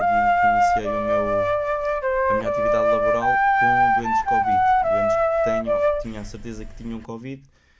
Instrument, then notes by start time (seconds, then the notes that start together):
flute
0.00 F5
0.83 D5
2.02 C5
2.44 D5
3.20 G5
4.03 A5
4.25 G5
4.43 F#5
4.83 E5
5.65 D5